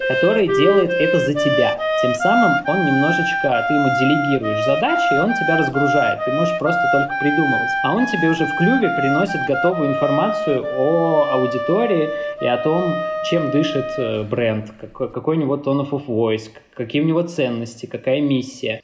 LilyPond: \new Staff \with { instrumentName = "clarinet" } { \time 4/4 \tempo 4 = 136 c''4 g'4 c''4 d''4 | dis''4 f''4 g''2 | f''2 dis''4 f''4 | g''4 f''4 dis''4 f''4 |
g''2 gis''4 g''4 | f''4 g''8 f''8 dis''2 | d''1 | dis''1 | }